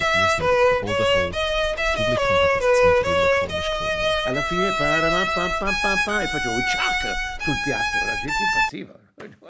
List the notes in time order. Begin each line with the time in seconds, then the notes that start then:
0.00 E5
0.40 B4
0.87 C#5
1.32 D#5
1.77 E5
1.96 D#5
2.17 C#5
2.60 B4
3.03 C#5
3.49 D#5
4.34 E5
5.66 G#5
6.08 F#5
7.40 G#5
8.27 A5